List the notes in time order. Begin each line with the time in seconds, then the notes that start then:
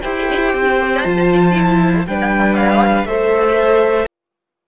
0.00 E4 G4 C5 G5
0.53 C4
1.03 F3 F4 A5
1.54 E4
2.07 G3 D4 B4 G5
2.55 F5
3.04 A3 A4 C5 E5